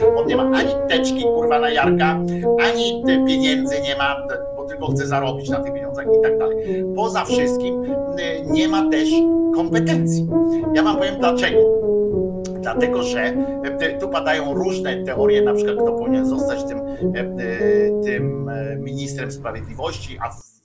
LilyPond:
\new Staff \with { instrumentName = "tuba" } { \time 4/4 \tempo 4 = 99 ais8 c'8 cis'8 c'8 ais4 f4 | ais4 c'4 cis'2 | cis4 cis'4 a4 fis4 | b4 cis'4 dis'4 e'4 |
e4 e'8 dis'8 cis'8 b8 a8 gis8 | fis4 b4 cis'2 | fis4 gis4 ais8 c'8 cis'4 | fis4 gis4 cis2 | }